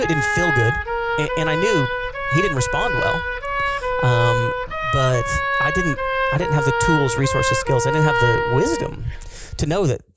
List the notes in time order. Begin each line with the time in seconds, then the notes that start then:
0.00 G#4
0.85 A#4
1.27 B4
2.13 C#5
2.56 B4
3.41 C#5
3.81 B4
4.70 D#5
5.12 C#5
5.96 C5
6.40 A#4
7.22 C5
7.65 A#4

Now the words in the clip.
it didn't feel good. And, and I knew he didn't respond well. Um, but I didn't, I didn't have the tools, resources, skills. I didn't have the wisdom to know that